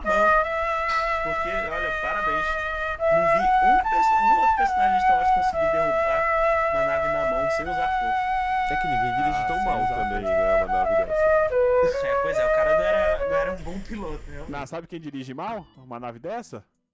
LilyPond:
\new Staff \with { instrumentName = "flute" } { \time 4/4 \tempo 4 = 141 dis''4 e''2. | dis''2. e''4 | fis''4 a''4.~ a''16 g''16 fis''4~ | fis''4 e''2.~ |
e''2 fis''2~ | fis''1 | e''4 fis''8 e''8 dis''4 b'4 | cis''4 dis''2 cis''4 | }